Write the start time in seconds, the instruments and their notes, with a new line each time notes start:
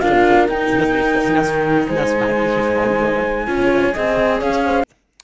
0.00 cello D4, viola F4, horn A#4, flute F5
0.48 cello D#4, viola D#4, flute G5
1.41 cello D#3
1.85 cello G#3, horn C5, flute G#5
3.47 cello C#4, viola F4, horn C#5
3.93 cello C4, viola G#4, horn D#5
4.39 cello C#4, horn C#5, flute F5
4.64 horn C5